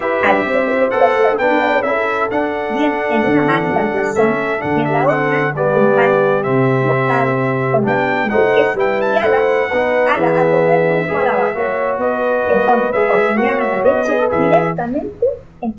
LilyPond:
<<
  \new Staff \with { instrumentName = "trumpet" } { \time 4/4 \tempo 4 = 130 e''2 fis''4 g''4 | e''4 fis''2.~ | fis''4 e''4 fis''8 e''8 fis''4 | d''2 e''2~ |
e''4 g''4 fis''4 g''8 a''8 | fis''2 e''2~ | e''2 dis''2 | e''4 fis''8 e''8 dis''4 e''4 | }
  \new Staff \with { instrumentName = "horn" } { \time 4/4 b'4 c''2 b'4 | a'1~ | a'2~ a'8 g'8 a'4 | g'1~ |
g'2 c''4 b'4 | c''4 b'4 gis'2 | b'4 cis''4 b'2~ | b'4 cis''4. b'4. | }
  \new Staff \with { instrumentName = "trombone" } { \time 4/4 g'2 a'4 d'4 | e'4 d'2.~ | d'4 cis'4 d'4 c'4 | b2 c'2~ |
c'4 d'4 dis'4 e'4~ | e'4 dis'4 b2 | gis'4 fis'2. | gis'4 fis'4. gis'16 a'16 gis'4 | }
  \new Staff \with { instrumentName = "tuba" } { \time 4/4 e'8 d'8 c'4 b8 a8 b4 | cis'4 d'2 d8 e8 | fis8 g8 a4 d2 | g2 c2~ |
c4 b4 a4 g4 | a4 b4 e2 | gis4 ais4 b4 ais4 | gis4 ais4 b4 e4 | }
>>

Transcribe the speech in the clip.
hábito que tengo hasta el día de hoy. Bien, en una mano iba el tazón y en la otra un pan amasado con mantequilla y queso. Y ala, ala, a correr rumbo a la vaca en donde ordeñaban la leche directamente en